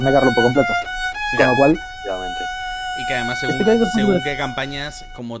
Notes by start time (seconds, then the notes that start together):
0.00 F#5
0.55 F5
0.85 F#5
1.14 G#5
1.74 F#5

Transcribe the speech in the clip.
negarlo por completo. Con lo cual. Y que además, según, según qué campañas, como